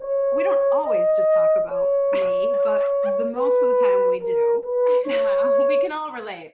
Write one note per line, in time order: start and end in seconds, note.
0.00 0.83 C#5
0.83 1.67 D#5
1.68 3.35 C#5
3.35 4.19 B4
4.20 4.62 A#4
4.63 5.03 B4
5.03 5.88 C#5